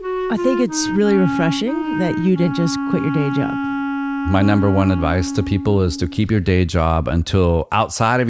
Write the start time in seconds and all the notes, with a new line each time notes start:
0.00 F#4
0.33 F4
0.66 D#4
0.99 C#4
1.64 D#4
2.31 C#4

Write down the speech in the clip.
I think it's really refreshing that you didn't just quit your day job. My number one advice to people is to keep your day job until outside of